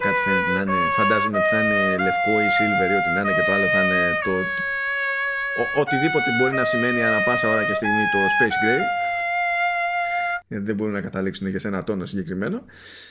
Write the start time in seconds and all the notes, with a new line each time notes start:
0.00 B4
0.67 C#5
1.33 D#5
1.98 F5
3.24 D#5
4.21 C#5
5.86 F#5
6.52 D#5
7.83 G#5
8.50 F#5
8.79 F5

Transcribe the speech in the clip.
Κάτι φαίνεται να είναι, φαντάζομαι ότι θα είναι λευκό ή silver ή ό,τι να είναι και το άλλο θα είναι το. Ο, οτιδήποτε μπορεί να σημαίνει ανά πάσα ώρα και στιγμή το Space Gray. Γιατί δεν μπορούν να καταλήξουν και σε ένα τόνο συγκεκριμένο.